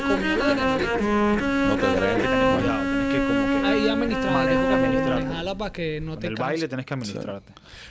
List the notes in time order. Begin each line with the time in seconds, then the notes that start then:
0.00 C#4
0.21 D#4
0.39 C#4
0.58 C4
0.82 A#3
0.99 G#3
1.39 C#4
1.80 C4
1.97 A#3
2.22 C4
2.59 C#4
4.10 C4